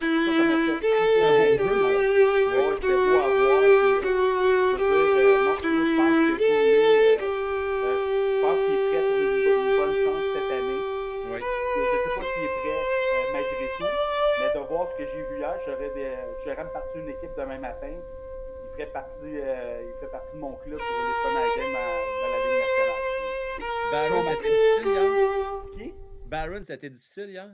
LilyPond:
\new Staff \with { instrumentName = "violin" } { \time 4/4 \tempo 4 = 75 e'4 a'4 g'4. fis'8 | g'4 fis'4 g'4 e'4 | a'4 g'2.~ | g'2~ g'16 b'4 c''8.~ |
c''4~ c''16 d''4 c''4.~ c''16~ | c''1~ | c''2 ais'4 c''4~ | c''4. ais'4 a'8 g'4 | }